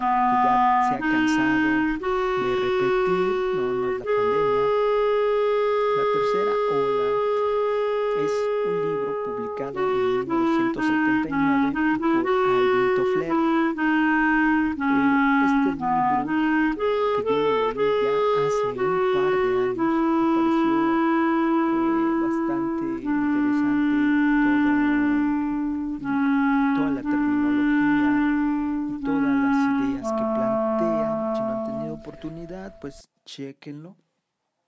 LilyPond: \new Staff \with { instrumentName = "clarinet" } { \time 4/4 \tempo 4 = 60 b4 dis'4 fis'2 | gis'1~ | gis'4.~ gis'16 fis'8 e'8 dis'8 cis'8 dis'16 | e'16 fis'4 e'8 dis'4 cis'4 b16~ |
b16 dis'8 gis'8 a'8 gis'4 fis'4 e'16~ | e'2. d'4~ | d'2 cis'4 d'4~ | d'4 cis'4 a2 | }